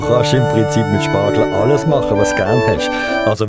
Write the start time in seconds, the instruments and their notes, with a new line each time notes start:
0.00 tuba D3, horn D4 A4, violin F#5
0.89 horn E4
1.22 tuba D4, horn F#4
1.53 tuba C#4, horn E4
1.83 tuba B3, horn D4
2.15 horn B4, violin G5
2.44 tuba A3, horn E4 C#5, violin A5
2.75 tuba B3, horn D4 D5, violin G5
3.05 tuba C#4, horn E4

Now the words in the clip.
kannst im Prinzip mit Spargel alles machen, was du gerne hast. Also